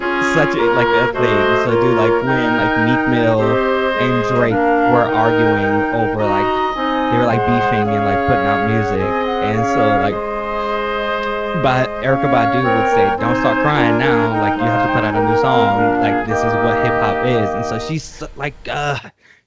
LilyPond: <<
  \new Staff \with { instrumentName = "flute" } { \time 4/4 \tempo 4 = 107 cis''2 dis''4 cis''4 | g''2 dis''2 | f''4 g''2 ais''4 | gis''4 fis''4 f''4. fis''8 |
gis''8 fis''8 f''4 dis''2~ | dis''4. f''4 g''4 gis''8~ | gis''4. g''8 f''8 g''16 gis''16 g''8 f''8~ | f''4 dis''2. | }
  \new Staff \with { instrumentName = "oboe" } { \time 4/4 gis'4 ais'4 c''4 ais'4~ | ais'2 c''2 | ais'2. dis''4~ | dis''4 c''4 cis''2 |
dis''4 cis''4 c''2~ | c''4. cis''2 c''8~ | c''8 ais'4. c''4 ais'4~ | ais'8 gis'8 g'2. | }
  \new Staff \with { instrumentName = "clarinet" } { \time 4/4 f'2 fis'4 f'4 | dis'2 g'4 gis'4 | d'4 dis'2 fis'4 | dis'4 gis'2.~ |
gis'1~ | gis'2~ gis'8 ais'4 dis'8~ | dis'8 f'8 d'8 dis'2 c'8 | d'4 ais2. | }
  \new Staff \with { instrumentName = "bassoon" } { \time 4/4 cis'4 ais4 a4 ais4 | dis'2 c'4 gis4 | ais4 dis2 dis'4 | c'4 gis4 cis'2 |
c'4 cis'4 gis2~ | gis4. cis'4 c'8 ais8 c'8~ | c'8 d'8 ais8 dis'8 gis4 ais4 | ais,4 dis2. | }
>>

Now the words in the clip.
such a like a thing. So do like when like Meek Mill and Drake were arguing over like they were like beefing and like putting out music and so like but Erykah Badu would say, "Don't start crying now. Like you have to put out a new song. Like this is what hip hop is." And so she's like, uh,